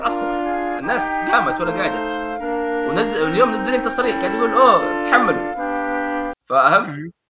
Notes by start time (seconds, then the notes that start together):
0.00 D4 F4 A#4 F5
0.44 G#4
0.81 D#4 G4 G5
1.60 A3 C5 F5
2.37 A#3 D4 A#4
3.17 C4 D#4 G5
3.96 C#4 E4 A4
4.76 D4 F4 F5
5.55 B3 D4 G4